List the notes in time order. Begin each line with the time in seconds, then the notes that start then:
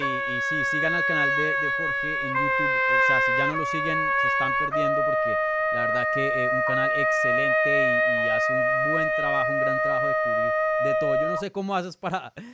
0.00 C#5
2.34 C5
3.53 C#5
4.71 D#5